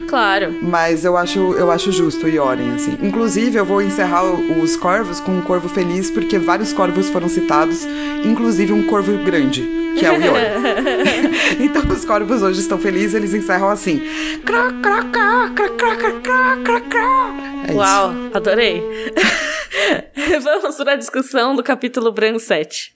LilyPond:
\new Staff \with { instrumentName = "viola" } { \time 4/4 \tempo 4 = 100 e'2 d'8 g'8 fis'8 e'8 | d'4 cis'4 d'4 e'4 | d'2 e'4 d'4 | e'4 d'4 e'4 d'4 |
e'4 a'8 g'8 fis'8 e'8 d'4 | e'2. dis'4 | b2 ais4 b4 | cis'2 b8 a4. | }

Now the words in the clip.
Claro. Mas eu acho, eu acho justo e orem, assim. Inclusive, eu vou encerrar os corvos com um corvo feliz, porque vários corvos foram citados, inclusive um corvo grande que é o Iori. então os corvos hoje estão felizes, eles encerram assim. Crá, crá, crá, crá, crá, crá, crá, crá. É Uau, isso. adorei. Vamos para a discussão do capítulo Bran 7.